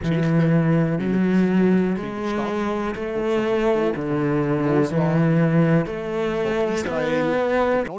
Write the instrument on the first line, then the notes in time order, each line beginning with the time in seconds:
cello
0.02 E3
0.98 F#3
1.96 G#3
2.95 A3
3.96 D3
4.90 E3
5.86 A3
6.86 B3